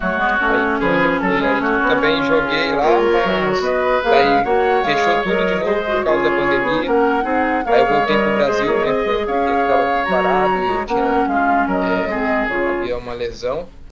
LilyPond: <<
  \new Staff \with { instrumentName = "flute" } { \time 4/4 \tempo 4 = 149 cis''2 b'4 a'8 b'8 | cis''2 gis'4 cis''4~ | cis''4 dis''4 f''4 fis''4 | f''4 dis''2 cis''4~ |
cis''4 fis''2 f''4 | dis''2. f''4~ | f''4 ais''2 fis''4 | f''4 dis''2 cis''4 | }
  \new Staff \with { instrumentName = "oboe" } { \time 4/4 fis'2 gis'4 a'8 gis'8 | fis'4 f'2 ais'4~ | ais'4 b'2 cis''4~ | cis''2 c''4 gis'4~ |
gis'4 ais'4 gis'4 cis''4~ | cis''4 c''8 cis''8 dis''4 cis''4~ | cis''2. ais'4 | f'4 ais'4 gis'2 | }
  \new Staff \with { instrumentName = "clarinet" } { \time 4/4 a8 b8 cis'2.~ | cis'2. f'4 | fis'2 gis'4 fis'4 | gis'4 ais'4 gis'8 fis'8 f'4~ |
f'8 dis'8 cis'4 dis'4 ais'8 gis'8 | ais'4 gis'2.~ | gis'4 fis'2 cis'4~ | cis'2 c'4 f'4 | }
  \new Staff \with { instrumentName = "bassoon" } { \time 4/4 fis8 gis8 a4 f4 fis8 gis8 | a8 b8 cis'2 ais4 | fis4 b4 ais8 gis8 ais4 | gis4 fis4 gis4 cis4 |
cis'8 b8 ais4 c'4 ais8 gis8 | g4 gis8 ais8 c'8 gis8 cis'4 | cis4 fis4. gis8 ais4 | gis4 fis4 gis4 cis4 | }
>>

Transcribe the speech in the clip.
Aí foi onde eu fui. Aí também joguei lá, mas daí fechou tudo de novo por causa da pandemia. Aí eu voltei para o Brasil, né? Porque aqui estava tudo parado e eu tinha é, havia uma lesão